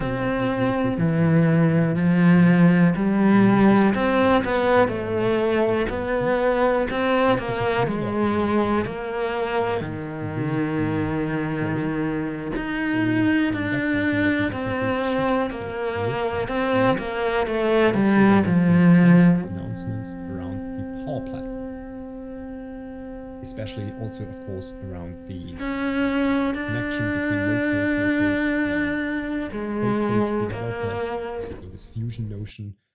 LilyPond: \new Staff \with { instrumentName = "cello" } { \time 4/4 \tempo 4 = 61 c'4 e4 f4 g4 | c'8 b8 a4 b4 c'8 ais8 | gis4 ais4 dis2~ | dis8. dis'4 d'4 c'4 ais16~ |
ais8. c'8 ais8 a8 g8 f4 c'16~ | c'1~ | c'2 cis'4 d'4~ | d'2 gis4 ais4 | }